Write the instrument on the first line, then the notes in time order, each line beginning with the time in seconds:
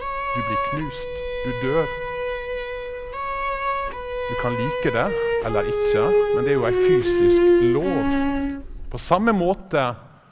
viola
0.00 C#5
0.80 B4
3.12 C#5
3.91 B4
5.06 A#4
5.48 G#4
6.62 F#4
7.02 F4
7.82 C#4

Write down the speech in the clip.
du blir knust. Du dør. Du kan like det eller ikke, men det er jo en fysisk lov. På samme måte